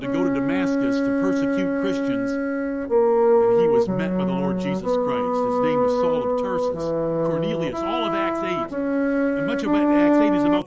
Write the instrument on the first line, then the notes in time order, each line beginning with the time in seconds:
bassoon
0.00 C#4
2.88 A#3
3.85 F#3
4.82 B3
6.73 E3
7.71 E4
8.70 C#4
9.65 D4